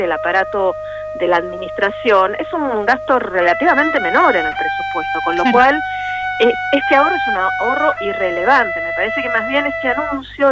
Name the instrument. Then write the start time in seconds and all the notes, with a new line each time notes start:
trumpet
0.00 D#5
3.40 E5
3.96 F#5
4.54 G5
5.69 F#5
6.80 G5
7.38 F#5
7.96 E5